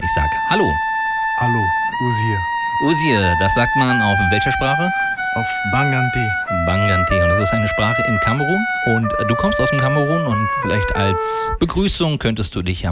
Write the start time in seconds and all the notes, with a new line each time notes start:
0.00 A5
1.91 A#5
3.21 A5
3.87 G5
5.16 F#5
6.46 E5
7.09 D5
7.40 E5
8.37 F#5
9.03 D5
10.30 C#5
10.62 B4
10.94 A4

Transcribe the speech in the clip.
Ich sag Hallo. Hallo, Usir. Uzie, das sagt man auf welcher Sprache? Auf Bangante. Bangante. Und das ist eine Sprache in Kamerun. Und äh, du kommst aus dem Kamerun und vielleicht als Begrüßung könntest du dich ja